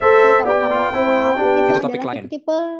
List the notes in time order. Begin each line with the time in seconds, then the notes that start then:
0.00 A3 A4 C5 E5
0.43 B3 G4 D5 G5
0.70 F4
0.93 C4 E4 C5
1.36 D4 G4
1.42 B3